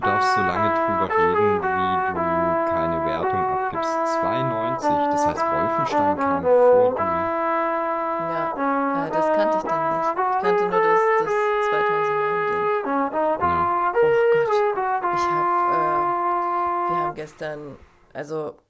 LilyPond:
\new Staff \with { instrumentName = "trombone" } { \time 4/4 \tempo 4 = 112 fis'4 e'4 a'8 gis'8 fis'4 | e'2 fis'4 e'4~ | e'4 d'4 e'4 d'8 cis'8 | b4 e'2. |
cis'4 dis'4 e'4 fis'8 gis'8 | a'4 gis'2. | cis'8 dis'8 f'4 ais'4 gis'8 fis'8 | f'1 | }